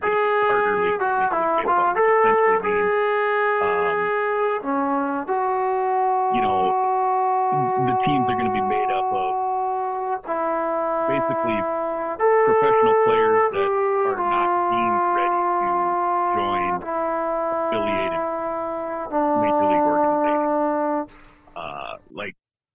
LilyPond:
\new Staff \with { instrumentName = "trombone" } { \time 4/4 \tempo 4 = 91 gis'4. fis'8 e'8 f'8 a'4 | gis'2. cis'4 | fis'1~ | fis'2.~ fis'8 e'8~ |
e'2~ e'8 a'4.~ | a'8 g'4 f'2~ f'8~ | f'4. e'2~ e'8~ | e'4 d'2. | }